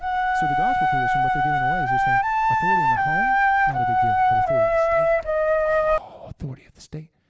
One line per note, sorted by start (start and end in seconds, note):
0.00 1.86 F#5
1.86 2.22 G5
2.22 2.97 A5
2.97 3.72 G5
3.72 4.46 F#5
4.46 5.21 E5
5.24 5.98 D#5